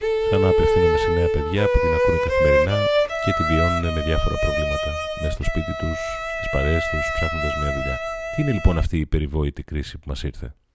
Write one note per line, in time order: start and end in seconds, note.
0.01 1.55 A4
1.56 2.29 B4
2.29 2.67 C5
2.69 3.07 D5
3.09 3.82 E5
3.82 5.36 D#5
5.42 8.85 E5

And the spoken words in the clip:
Σαν να απευθύνομαι σε νέα παιδιά που την ακούνε καθημερινά και τη βιώνουν με διάφορα προβλήματα. Μέσα στο σπίτι τους, στις παρέες τους, ψάχνοντας μια δουλειά. Τι είναι λοιπόν αυτή η περιβόητη κρίση που μας ήρθε;